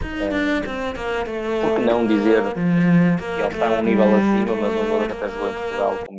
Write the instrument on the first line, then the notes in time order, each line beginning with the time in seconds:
cello
0.01 D#4
0.31 D4
0.66 C4
0.95 A#3
1.26 A3
1.92 A#3
2.55 F3
3.19 A#3
3.52 A3
3.84 G3
4.47 A3
5.10 A#3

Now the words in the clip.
Um, por que não dizer, ele está a um nível acima, mas um jogador que até jogou em Portugal, como